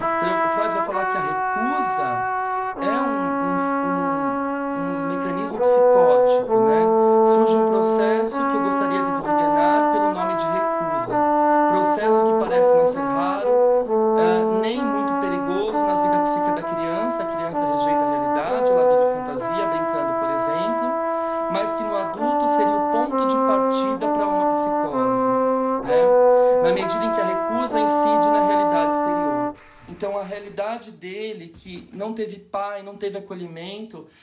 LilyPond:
\new Staff \with { instrumentName = "trombone" } { \time 4/4 \tempo 4 = 65 e'4 fis'2 cis'4~ | cis'2 b4 a4~ | a4 cis'4 d'4 e'4 | d'4 a8 b8 cis'8 b8 a4 |
cis'4 d'4 e'4 d'4 | b4 e'2. | d'4 c'4 d'4 c'4 | b4 e'4 d'2 | }